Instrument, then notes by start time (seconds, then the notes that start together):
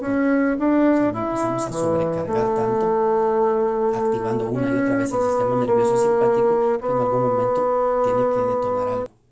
bassoon
0.00 C#4
0.58 D4
1.13 E4
1.70 E3
2.26 A3
4.52 C#4
5.10 B3
5.66 A#3
6.80 B3